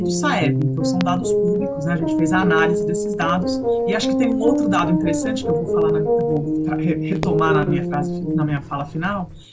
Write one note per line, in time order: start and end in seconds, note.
0.00 0.40 F3
0.40 0.79 C3
0.79 1.19 C4
1.22 1.59 G#3
1.59 1.99 C#4
2.02 2.40 D#4
2.40 3.20 G#3
3.20 3.40 C#4
3.42 3.62 C4
3.63 4.01 A#3
4.01 4.41 C4
4.41 4.82 D4
4.83 5.03 D#4
5.04 5.21 D4
5.21 5.41 C4
5.44 5.64 A#3
5.67 6.05 G#3
6.05 6.42 A#3
6.42 7.23 D#3
7.23 7.43 G#3
7.45 7.65 G3
7.65 8.23 F3
8.23 8.43 D#3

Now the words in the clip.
do SAEB, então são dados públicos, né? A gente fez a análise desses dados e acho que tem um outro dado interessante que eu vou falar, na, vou retomar na minha frase, na minha fala final,